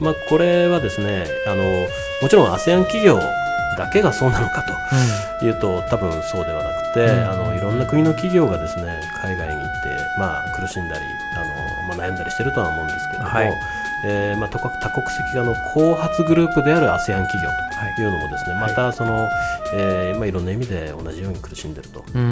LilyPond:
\new Staff \with { instrumentName = "clarinet" } { \time 4/4 \tempo 4 = 95 cis''2 c''4 cis''4 | dis''4 f''4 fis''2 | e''1~ | e''2 gis''4 fis''4~ |
fis''4 gis''2 fis''4~ | fis''4 gis''2 fis''4~ | fis''4 dis''4 f''4 fis''4 | gis''4 fis''4 f''4 dis''4 | }